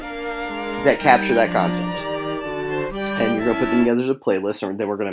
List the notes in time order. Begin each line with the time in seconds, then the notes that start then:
0.00 A#3 D4 A#4 F5
0.48 G#3
0.98 G3 D#4 G5
1.43 F3 D4 D5 A#5
1.96 D#3 G4
2.40 D3 F#4 A5
2.69 C5
2.90 G3 G4 D5 G5
3.37 E4 E5 A5
3.44 C#4